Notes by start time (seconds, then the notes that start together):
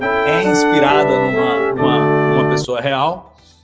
0.00 C#4 E4 A4 G5
0.43 D4 F#5
0.87 G3 B4 E5
1.31 A3 C#4 A4
1.55 G4
1.76 D3 A3 F#4 D5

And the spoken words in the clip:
é inspirada numa, numa, numa pessoa real,